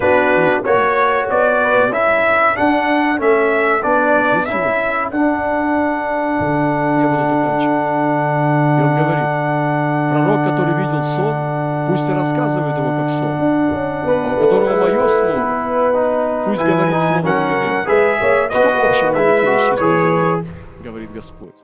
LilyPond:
<<
  \new Staff \with { instrumentName = "trumpet" } { \time 4/4 \tempo 4 = 94 b'4 cis''4 d''4 e''4 | fis''4 e''4 d''4 e''4 | fis''1~ | fis''1~ |
fis''1~ | fis''1~ | fis''2 gis''4 fis''4 | e''4 dis''4 e''4 cis''4 | }
  \new Staff \with { instrumentName = "horn" } { \time 4/4 fis'4 cis''4. b'8 a'4~ | a'1~ | a'1~ | a'1~ |
a'1~ | a'2 b'2~ | b'2. ais'4 | b'8 cis''8 b'2. | }
  \new Staff \with { instrumentName = "trombone" } { \time 4/4 d'4 fis'2 e'4 | d'4 cis'4 d'4 e'4 | d'1~ | d'1~ |
d'1~ | d'2. e'4~ | e'4 dis'4 e'8 dis'8 cis'4 | gis'4 fis'4 e'8 fis'8 gis'4 | }
  \new Staff \with { instrumentName = "tuba" } { \time 4/4 b4 ais4 b4 cis'4 | d'4 a4 b4 cis'4 | d'2 d2~ | d1~ |
d1~ | d4 d'8 cis'8 b8 a8 gis8 a8 | b2 e4 fis4 | gis8 ais8 b8 ais8 gis4 e4 | }
>>